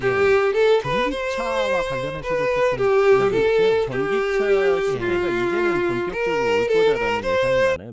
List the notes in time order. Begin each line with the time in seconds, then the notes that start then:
0.01 G4
0.53 A4
0.83 B4
1.10 C5
2.22 B4
2.77 G4
3.32 A4
3.92 G4
4.99 F4
6.12 A#4
6.68 A4
6.94 A#4
7.22 C5